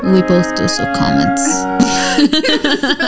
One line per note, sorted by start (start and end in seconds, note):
0.00 0.73 C4
0.00 0.75 D#4
0.00 1.48 G#4
0.00 0.76 D#5
0.75 2.21 C#4
0.75 1.49 C#4
0.75 1.46 F5
1.46 2.21 F#3
1.46 2.21 A#4
1.46 2.19 F#5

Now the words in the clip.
We both do, so comment.